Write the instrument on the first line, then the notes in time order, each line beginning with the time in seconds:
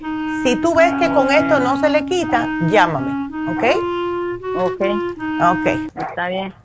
clarinet
0.00 D#4
0.71 C#4
2.17 D#4
2.92 C#4
3.29 D#4
3.65 F4
4.39 F#4
4.77 F4
5.16 D#4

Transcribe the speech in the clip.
Si tú ves que con esto no se le quita, llámame, ¿ok? Ok. Ok. está bien.